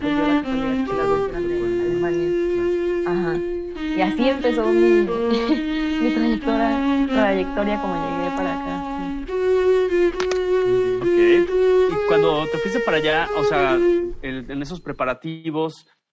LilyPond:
\new Staff \with { instrumentName = "viola" } { \time 4/4 \tempo 4 = 136 d'4 c'4 g'4 f'4~ | f'1~ | f'8 dis'4 cis'8 dis'8 f'4 ais8~ | ais8 dis'2 cis'4. |
c'8 cis'2.~ cis'8~ | cis'4 fis'4. f'8 fis'4~ | fis'4 f'4 fis'4 gis'4 | ais'2 gis'8. fis'16 f'4 | }